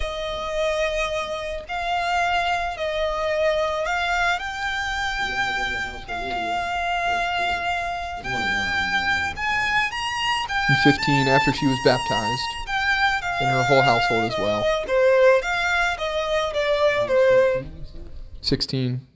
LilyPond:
\new Staff \with { instrumentName = "violin" } { \time 4/4 \tempo 4 = 109 dis''2. f''4~ | f''4 dis''2 f''4 | g''2. f''4~ | f''2. g''4~ |
g''4 gis''4 ais''4 g''4 | a''4 ais''2 g''4 | f''2 dis''4 c''4 | f''4 dis''4 d''4 c''4 | }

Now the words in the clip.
huh? He entered into the house of Lydia, verse 40. Boy, yeah, we gotta go a little farther. And 15, after she was baptized, and her whole household as well. Acts 15, you said? 16,